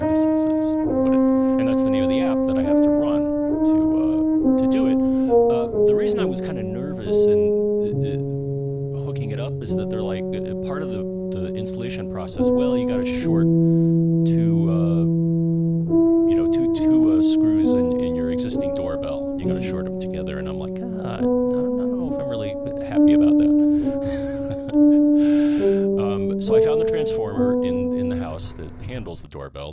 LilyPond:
\new Staff \with { instrumentName = "tuba" } { \time 4/4 \tempo 4 = 68 dis'4 c'2 d'4 | dis'4 c'4 ais8 gis8 fis4 | gis4 cis2 fis4~ | fis2 b4 e4~ |
e2 e'4 dis'4 | b4 cis'4 fis2 | b4 cis'4 d'4 cis'4 | d'4 g4 a4 b4 | }